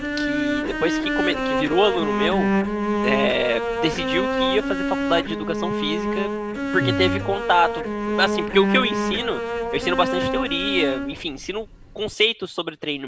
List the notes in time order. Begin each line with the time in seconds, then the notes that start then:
0.00 D4
0.71 D#4
1.03 D4
1.33 C4
1.67 A#3
1.99 G#3
2.32 G3
2.65 G#3
3.31 A#3
3.96 C4
4.59 C#4
5.26 G#3
6.55 C#4
7.20 A#3
7.84 G#3
8.53 G3
8.81 G#3
9.16 A#3
9.81 C4
10.46 C#4